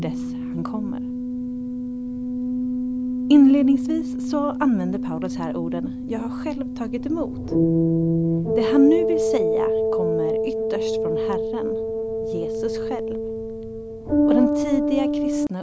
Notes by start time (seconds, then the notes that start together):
0.00 B3
7.51 E3
8.45 A3
14.08 D4